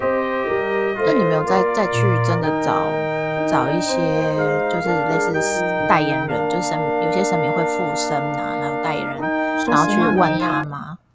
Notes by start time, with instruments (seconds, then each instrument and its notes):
0.00 tuba C4, trombone G4, horn C5, trumpet D#5
0.47 tuba G3, horn A#4
0.95 tuba A3, trombone F4, horn C5
1.44 tuba A#3, horn A#4, trumpet D5
1.93 tuba A#2
2.39 tuba D#3, trombone D#4, trumpet G5
3.37 tuba D#4
3.64 tuba D4
3.85 tuba C4, horn C5
4.10 tuba A#3
4.33 tuba G#3, trumpet F5
4.81 tuba A#3, trombone D4, horn A#4
5.08 tuba G#3
5.32 tuba G3, trombone D#4, trumpet G5
5.54 tuba F3
5.80 tuba D#3
6.27 tuba A#3, trombone D4, trumpet F5
9.18 tuba D#4, trombone D#4, trumpet G5
9.66 tuba D4, trombone F4, trumpet G#5
10.14 tuba D#4, trombone D#4, trumpet G5
10.40 trombone F4, trumpet G#5